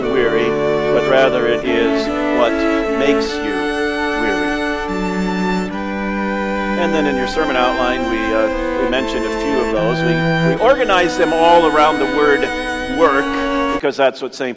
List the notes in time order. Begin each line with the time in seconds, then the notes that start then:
0.00 D3 A3 F#4 D5
1.64 A3 C#4 A4 E5
2.05 B3 D4
2.45 C#4 E4
2.85 A3 C#4
3.26 D4 F#5
4.87 F#3 A5
5.69 G3 B4 G5
7.31 C4 E4 C5
8.51 B3
8.92 A3 A5
9.75 E3 B4 G5
10.56 B3 D#4 F#5
12.98 A#3 C#4 C#5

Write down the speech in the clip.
weary? but rather it is what makes you weary. And then in your sermon outline, we, uh, we mentioned a few of those. We, we organized them all around the word work because that's what St.